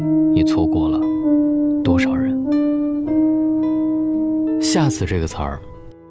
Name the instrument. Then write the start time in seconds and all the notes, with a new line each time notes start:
tuba
0.00 D#4
1.22 D4
1.83 C4
2.44 D4
3.06 D#4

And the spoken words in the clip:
你错过了多少人？下次这个词儿。